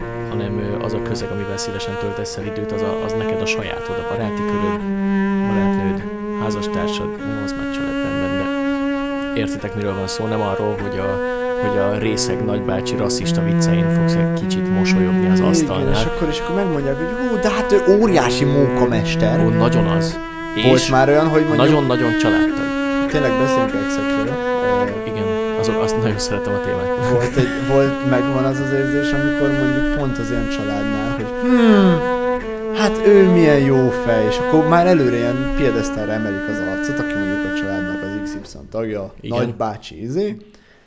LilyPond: \new Staff \with { instrumentName = "cello" } { \time 4/4 \tempo 4 = 50 ais,4 ais4 a4 ais8 gis8 | g4 gis4 cis'2 | ais4 b4 b,4 e4 | fis4 ais4 b4 b,8. e16~ |
e8. e'4. dis'8 cis'8 c'8 cis'16~ | cis'16 b8 a4 b4 cis'4 d'16~ | d'4 cis'4 b4 a4 | b4 cis'4 d'2 | }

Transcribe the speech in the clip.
hanem az a közeg, amivel szívesen töltesz el időt, az, a, az neked a sajátod, a baráti köröd, barátnőd, házastársad, na jó, az már családrendben, de értitek, miről van szó, nem arról, hogy a, hogy a részeg nagybácsi rasszista viccein fogsz egy kicsit mosolyogni az Igen, asztalnál. és akkor, és akkor megmondják, hogy hú, de hát ő óriási mókamester. Ó, nagyon az. Volt És már olyan, hogy mondjuk... nagyon-nagyon családtag. Tényleg beszéljünk exekről. Igen, azok, azt nagyon szeretem a témát. volt, egy, volt, megvan az az érzés, amikor mondjuk pont az ilyen családnál, hogy hmm, hát ő milyen jó fej, és akkor már előre ilyen piedesztára emelik az arcot, aki mondjuk a családnak az XY tagja, Igen. nagybácsi izé,